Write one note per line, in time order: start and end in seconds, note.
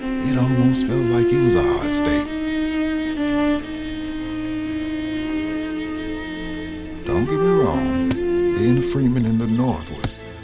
0.00 0.89 C4
0.89 1.80 F4
1.81 2.26 D4
2.26 3.16 D#4
3.16 3.61 D4
3.62 7.03 D#4
7.04 7.26 F4
7.26 7.70 G4
7.70 8.15 C4
8.15 9.06 F4